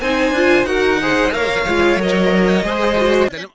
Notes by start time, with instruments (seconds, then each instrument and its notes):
0.00 cello C4, viola D#4, violin C5 G#5
0.30 cello D4, viola F4
0.63 cello D#4, viola F#4, violin A#4 F#5
1.00 viola G#4, violin C5
1.30 cello A#3, viola A#4, violin C#5 F5
1.66 cello G#3, viola F4
1.96 cello F#3, viola A#4, violin D#5
2.62 cello G#3, viola G#4, violin C5
2.97 viola F#4